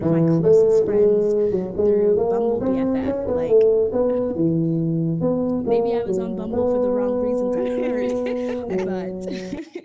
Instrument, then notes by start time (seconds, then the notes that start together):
tuba
0.01 E3
0.42 A3
0.87 G#3
1.51 F#3
1.76 G#3
2.16 A#3
2.60 C4
3.05 C#4
3.27 B3
3.47 A3
3.92 B3
4.35 E3
5.21 B3
5.66 A#3
6.06 F#3
6.52 B3
8.69 F#3